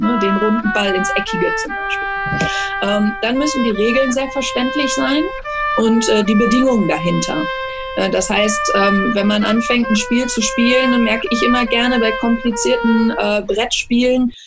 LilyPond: \new Staff \with { instrumentName = "oboe" } { \time 4/4 \tempo 4 = 144 e'4. fis'8 g'4 a'4 | g'1 | c''4 d''4 c''2~ | c''4 d''4 a'4 d''4 |
c''1 | d''2 c''8 e''8 d''8 c''8 | b'4 c''2 d''4 | c''2 ais'2 | }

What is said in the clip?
ne? den runden Ball ins Eckige zum Beispiel. Ähm, dann müssen die Regeln sehr verständlich sein und äh, die Bedingungen dahinter. Äh, das heißt, ähm, wenn man anfängt, ein Spiel zu spielen, dann merke ich immer gerne bei komplizierten äh, Brettspielen,